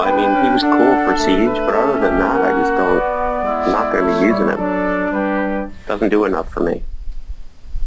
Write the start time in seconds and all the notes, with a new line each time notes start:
0.00 B3 D4 B4 G5
0.32 C#4
0.60 D4 A4 F#5
1.17 A3 E5
1.44 B4
1.73 C#4 A4
2.00 G4
2.30 A#3 F#4 F#5
2.85 B3 D5
3.42 G#3 E4
3.98 A3 C#5
4.28 G3
4.54 F#3 D4 A4 D5
5.11 G3 G4 B4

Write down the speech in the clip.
I mean, he was cool for Siege, but other than that, I just don't. I'm not going to be using him. Doesn't do enough for me.